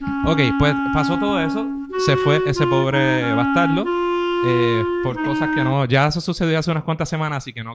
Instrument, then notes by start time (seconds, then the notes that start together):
clarinet
0.00 C#4
1.90 F#4
2.54 F4
2.89 D#4
3.20 C#4
3.82 F4
5.13 D#4